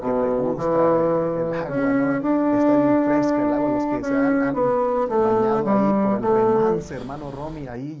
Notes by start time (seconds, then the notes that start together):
0.00 B2
0.56 E3
1.67 C#4
2.22 D4
4.00 C#4
4.53 B3
5.08 A3
5.64 G3
6.21 A3